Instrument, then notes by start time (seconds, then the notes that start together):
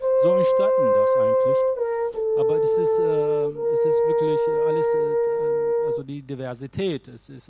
horn
0.00 C5
1.76 A#4
2.14 A4
3.55 A#4